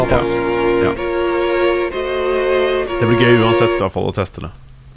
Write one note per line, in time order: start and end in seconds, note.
0.00 0.96 A#2
0.00 0.96 C#4
0.00 0.95 F4
0.00 0.95 A#4
0.95 1.91 A#3
0.95 1.91 F4
0.95 1.90 A#4
0.95 1.91 C#5
1.90 2.87 A3
1.90 2.86 F#4
1.90 2.85 C5
1.90 2.86 D#5
2.86 3.81 A#3
2.86 3.81 F4
2.86 3.81 A#4
2.86 3.81 C#5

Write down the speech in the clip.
alt Ja. annet. Det blir gøy uansett i hvert fall å teste det.